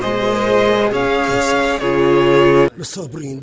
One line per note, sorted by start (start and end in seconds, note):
0.00 0.91 G#3
0.00 1.81 G#4
0.00 0.90 C5
0.00 0.90 D#5
0.91 1.81 C#4
0.91 1.80 C#5
0.91 1.78 F5
1.78 2.68 C#3
1.78 2.68 F4
1.78 2.68 G#4
1.78 2.68 C#5